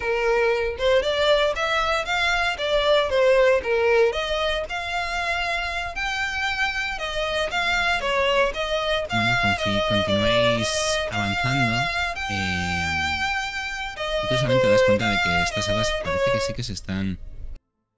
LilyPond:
\new Staff \with { instrumentName = "violin" } { \time 4/4 \tempo 4 = 116 ais'4. c''8 d''4 e''4 | f''4 d''4 c''4 ais'4 | dis''4 f''2~ f''8 g''8~ | g''4. dis''4 f''4 cis''8~ |
cis''8 dis''4 f''4 dis''4 d''8~ | d''8 dis''4 f''2 g''8~ | g''2. dis''4 | c''4 f''4 dis''4 cis''4 | }